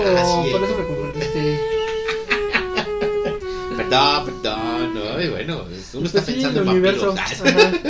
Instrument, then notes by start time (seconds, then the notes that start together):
violin
0.00 B4
1.13 A4
2.25 G#4
2.57 F#4
2.84 G#4
3.40 F#4
4.53 E4